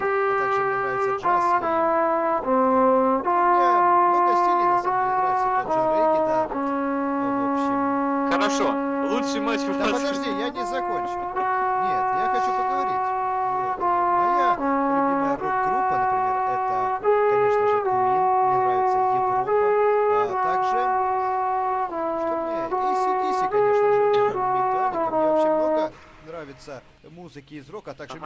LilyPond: \new Staff \with { instrumentName = "trombone" } { \time 4/4 \tempo 4 = 74 g'4. f'8 e'4 c'4 | f'2 fis'4 dis'4 | cis'1~ | cis'4 f'4 fis'2~ |
fis'4 f'4 cis'4 fis'4~ | fis'4 gis'4 fis'2 | gis'4 fis'2 e'4 | fis'4 gis'4 fis'8. e'16 dis'4 | }